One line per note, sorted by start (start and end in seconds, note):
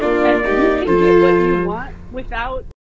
0.00 0.86 A#3
0.00 0.42 D4
0.00 0.43 F4
0.00 0.85 D5
0.43 0.85 D#4
0.43 0.83 G4
0.83 1.71 F3
0.83 1.71 F4
0.83 1.68 A4
0.83 1.71 C5